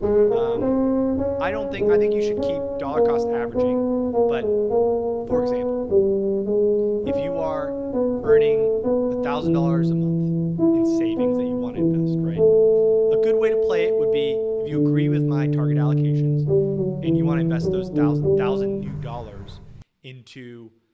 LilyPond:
\new Staff \with { instrumentName = "tuba" } { \time 4/4 \tempo 4 = 102 gis8 ais8 c'4 cis'4 gis4 | cis'4 ais4 b4 ais8 gis8 | ais4 b4 g4 gis4 | cis'4. b8 a4 b4 |
e2 e'4 b4 | e4 a2.~ | a4 d2. | g8 fis8 e4 fis8 d8 g4 | }